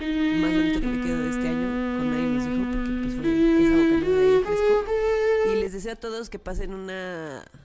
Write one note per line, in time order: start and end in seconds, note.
0.00 0.81 D#4
0.81 3.23 B3
3.23 4.02 E4
4.02 4.42 F#4
4.44 4.85 G#4
4.86 5.67 A4